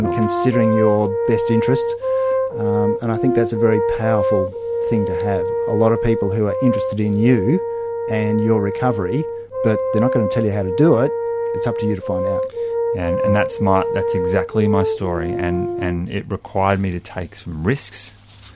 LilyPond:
\new Staff \with { instrumentName = "horn" } { \time 4/4 \tempo 4 = 120 f'4 c''4 ais'2 | c''4 ais'4 f'4 ais'4 | c''4 ais'2.~ | ais'4 c''4 ais'2~ |
ais'2. c''4~ | c''4 ais'2. | c''4 ais'4 c''4 ais'4~ | ais'4 a'4 f'2 | }